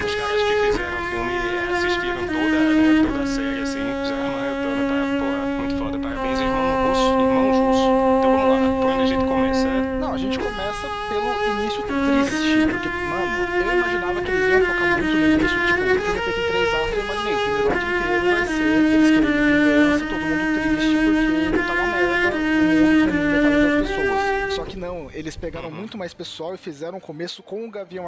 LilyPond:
\new Staff \with { instrumentName = "cello" } { \time 4/4 \tempo 4 = 78 gis'4 f'2 dis'4 | cis'1 | c'1~ | c'4. gis'2 cis'8 |
dis'8 f'2 fis'8 f'8 dis'8 | f'8 fis'16 gis'16 ais'4 gis'4 f'4 | dis'4 d'4 dis'2 | f'4 dis'4 d'4 g'4 | }